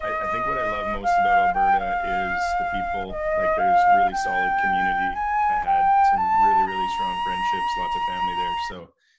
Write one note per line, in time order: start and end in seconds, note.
0.00 0.99 D#5
1.02 1.53 F5
1.54 1.79 G5
1.79 3.07 F5
3.09 3.58 D#5
3.58 4.09 F5
4.11 5.12 G5
5.12 5.64 G#5
5.65 6.16 G5
6.16 6.67 A5
6.67 8.72 A#5